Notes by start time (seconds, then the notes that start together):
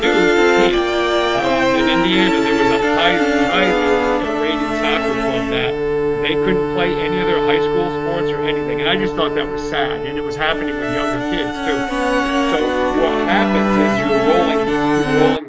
0.00 D4 F4 A4 F5
0.36 C4
0.72 A#3 D5 G5
1.41 C4 E4 C5
1.77 A#4
2.09 C#4 A4 A5
2.81 D4 F5
3.17 C#4
3.51 B3 D4 G#4
4.22 A3 A4 E5
4.93 C#4
5.59 D3 D4 F#5
10.51 D4
10.81 E5
11.19 F#5
11.55 C#4
11.89 B3 C#4 C#5
12.26 A#3
12.56 B3 D4 F#4
12.95 A3
13.27 G3 B4 E5
13.95 A3 C#4 A4
14.66 D3 D4 F#5
15.03 C4